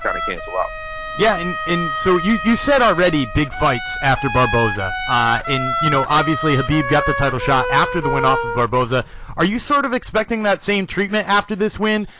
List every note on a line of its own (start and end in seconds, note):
0.00 0.32 E5
0.36 3.51 D#5
3.51 4.15 F#5
4.15 4.78 G#5
4.78 5.42 F#5
5.43 6.07 E5
6.08 6.70 D#5
6.70 7.34 C#5
7.38 8.02 B4
8.02 8.65 A#4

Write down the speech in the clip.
kind of cancel out. Yeah, and and so you you said already big fights after Barboza, uh, and you know obviously Habib got the title shot after the win off of Barboza. Are you sort of expecting that same treatment after this win?